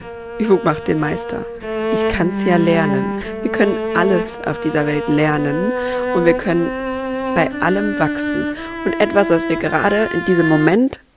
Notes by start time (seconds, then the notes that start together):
0.00 A#3
1.62 A3
2.14 G3
3.23 A3
4.26 A#3
5.34 B3
6.44 C4
7.51 D4
8.55 E4
9.63 F4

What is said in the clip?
Übung macht den Meister. Ich kann es ja lernen. Wir können alles auf dieser Welt lernen und wir können bei allem wachsen. Und etwas, was wir gerade in diesem Moment